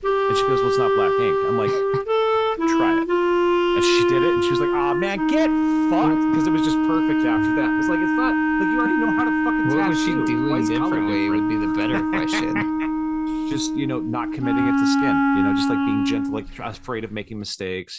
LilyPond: \new Staff \with { instrumentName = "clarinet" } { \time 4/4 \tempo 4 = 117 g'1 | a'4 e'4 f'2~ | f'2 dis'2~ | dis'1~ |
dis'1~ | dis'1~ | dis'1 | cis'1 | }